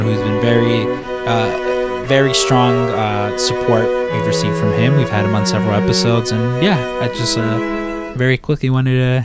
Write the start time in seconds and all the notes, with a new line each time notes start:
0.00 B2 D4 F#4 B4
1.01 B3 F#4 B4 D#5
2.05 A#3 G4 C#5 E5
3.05 B3 F#4 B4 D#5
4.08 E3 G#4 C#5
5.08 F#3 F#4 A#4
6.09 B3 B4 D#5
7.11 G#3 E4 E5